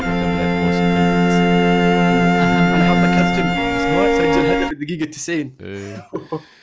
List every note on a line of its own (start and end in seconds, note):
0.00 3.57 F3
0.00 3.53 C4
0.00 3.55 A4
0.00 4.71 F5
3.53 4.71 A#3
3.53 4.71 C#4
3.53 4.71 A#4